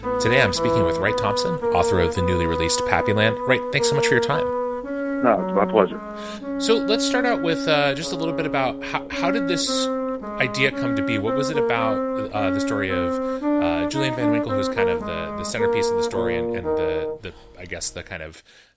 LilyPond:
\new Staff \with { instrumentName = "bassoon" } { \time 4/4 \tempo 4 = 112 b4 e4 b4 ais4 | b2. ais4 | b4 cis'4 fis4 gis4 | cis'2. cis4~ |
cis4 cis'4 c'4 gis4 | cis'4 c'8 ais8 c'4 cis'4 | c'4 d'4 dis'8 d'8 c'8 ais8 | gis4 ais4 ais,4 dis4 | }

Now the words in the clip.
Today, I'm speaking with Wright Thompson, author of the newly released Pappyland. Wright, thanks so much for your time. No, it's my pleasure. So let's start out with uh, just a little bit about how, how did this idea come to be? What was it about uh, the story of uh, Julian Van Winkle, who's kind of the the centerpiece of the story, and and the the I guess the kind of